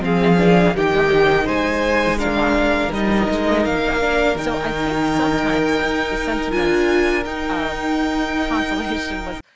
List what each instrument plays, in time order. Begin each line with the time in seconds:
0.00 cello F3, viola C4, violin G#4 F5
0.37 viola D4
0.76 cello D#3, viola D#4, violin G4 G5
1.45 cello G#3, violin C5 G#5
2.18 viola D4, violin A#4 F5
2.90 cello G3, viola D#4, violin D#5
3.30 cello G#3
3.64 cello A#3, violin F5
4.00 viola D4
4.35 cello D#3, viola D#4, violin G5
5.81 cello D#4
6.50 cello D4, viola F4, violin G#5
7.24 cello D#4, viola D#4, violin G5